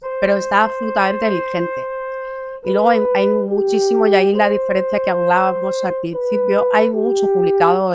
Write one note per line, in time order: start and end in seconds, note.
0.02 2.62 C5
2.63 3.47 B4
3.47 4.34 G4
4.34 6.08 C5
6.11 6.93 B4
6.93 7.80 G4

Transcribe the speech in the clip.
pero está absolutamente vigente. Y luego hay, muchísimo, y ahí la diferencia que hablábamos al principio, hay mucho publicado